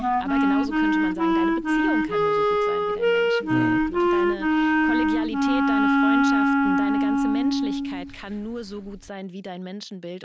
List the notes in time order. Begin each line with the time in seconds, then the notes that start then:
0.00 B3
0.23 C#4
0.67 D#4
1.15 E4
1.61 D#4
2.07 G#4
2.98 A#4
3.43 D#4
3.91 F4
4.37 D#4
5.29 C#4